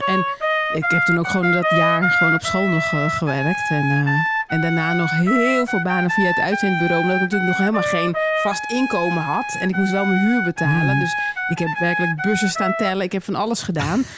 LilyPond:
\new Staff \with { instrumentName = "trumpet" } { \time 4/4 \tempo 4 = 148 cis''4 dis''4 f''4 fis''8 f''8 | dis''4 f''4 e''2 | gis''2 a''4 fis''4~ | fis''4 e''4 fis''8 g''8 a''4 |
g''2 fis''4 d''4 | dis''4 gis''2. | fis''2 gis''2 | fis''8 gis''16 a''16 gis''4 fis''4 e''4 | }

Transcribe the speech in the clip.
En ik heb toen ook gewoon dat jaar gewoon op school nog eh, gewerkt. En... eh, en daarna nog heel veel banen via het uitzendbureau. Omdat ik natuurlijk nog helemaal geen vast inkomen had. En ik moest wel mijn huur betalen. Dus ik heb werkelijk bussen staan tellen. Ik heb van alles gedaan.